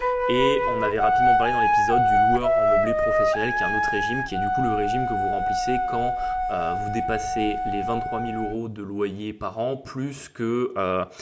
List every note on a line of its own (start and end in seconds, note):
0.00 0.94 B4
0.97 1.42 F#5
1.42 1.90 G#5
1.90 2.38 F#5
2.42 2.85 E5
2.85 3.33 D#5
3.33 4.27 G#5
4.27 8.55 F#5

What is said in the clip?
Et on avait rapidement parlé dans l'épisode du loueur en meublé professionnel, qui est un autre régime, qui est du coup le régime que vous remplissez quand euh, vous dépassez les 23 000 euros de loyer par an, plus que euh,